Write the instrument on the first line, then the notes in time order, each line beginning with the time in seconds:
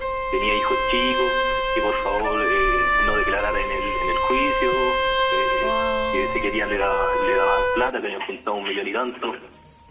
oboe
0.00 C5
2.23 D5
3.37 C5
6.78 B4